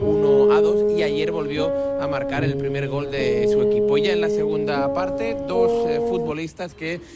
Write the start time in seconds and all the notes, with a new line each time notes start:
0.00 G#3
1.56 C#4
2.37 C#3
3.17 G#3
4.74 C#4
5.52 A#3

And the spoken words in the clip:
1 a 2 y ayer volvió a marcar el primer gol de su equipo. Ya en la segunda parte, dos eh, futbolistas que